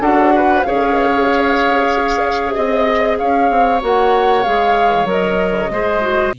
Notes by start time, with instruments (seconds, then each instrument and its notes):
0.00 bassoon D4, clarinet F#4, oboe A4, flute F#5
0.35 oboe B4
0.62 bassoon C#4, clarinet G#4, oboe C#5, flute F5
2.54 bassoon C4, flute D#5, oboe D#5
3.18 bassoon C#4, oboe C#5, flute F5
3.50 bassoon C4
3.81 bassoon A#3, clarinet F#4, flute F#5
4.43 bassoon G#3, clarinet G#4, flute F5
5.04 bassoon F#3, clarinet A#4, flute D#5
5.70 bassoon G#3, clarinet G#4, oboe C5
6.01 clarinet F#4